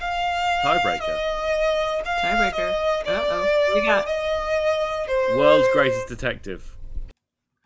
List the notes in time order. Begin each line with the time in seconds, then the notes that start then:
0.00 F5
1.00 D#5
2.05 F5
2.52 D#5
3.05 D5
4.05 D#5
5.07 C5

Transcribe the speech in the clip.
tiebreaker. Tiebreaker. Uh oh. We got? World's greatest detective.